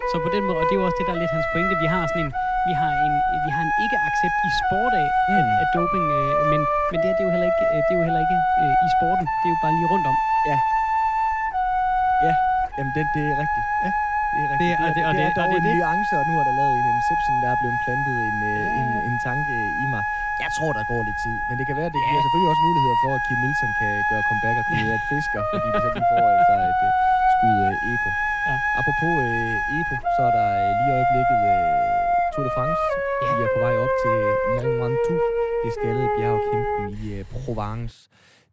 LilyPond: \new Staff \with { instrumentName = "flute" } { \time 4/4 \tempo 4 = 52 b'4 e''4 fis''4 gis''4 | fis''4 d''4 e''4 fis''4 | a''2 fis''4 gis''4~ | gis''1~ |
gis''2. ais''4 | gis''2 dis''8 f''8 fis''4 | gis''2 f''2 | dis''8 cis''8 c''4 ais'4 gis'4 | }